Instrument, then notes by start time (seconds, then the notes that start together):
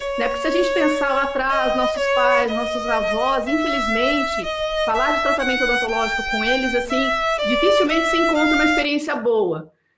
violin
0.00 C#5
1.49 D#5
1.96 C#5
2.47 D#5
3.46 E5
4.43 D#5
4.94 E5
5.39 F#5
5.87 G5
6.89 E5
7.38 D5
7.89 E5
8.35 F5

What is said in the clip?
né? Porque se a gente pensar lá atrás, nossos pais, nossos avós, infelizmente, falar de tratamento odontológico com eles, assim, dificilmente se encontra uma experiência boa.